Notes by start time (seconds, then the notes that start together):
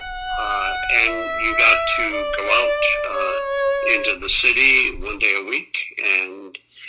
0.00 F#5
1.05 E5
2.11 D5
3.12 C#5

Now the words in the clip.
uh, and you got to go out uh, into the city one day a week, and